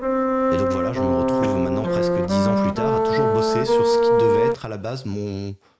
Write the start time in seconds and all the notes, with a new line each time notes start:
0.00 C4
0.93 C3
1.83 F3
2.27 G3
2.75 A3
3.66 A#3